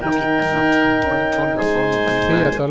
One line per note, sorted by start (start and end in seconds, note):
0.00 0.52 D#3
0.00 2.60 D#4
0.00 1.57 A#4
0.00 1.56 G5
0.52 1.03 D#4
1.03 1.55 C#4
1.56 2.60 G#3
1.56 2.60 C5
1.56 2.60 G#5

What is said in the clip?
lo quitan? No, pues a lo mejor a todos, a todos nos vale Sí, madre. a todos